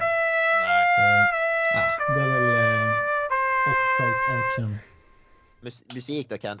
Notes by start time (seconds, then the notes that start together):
0.00 E5
0.67 F5
1.32 E5
1.98 D5
3.30 C5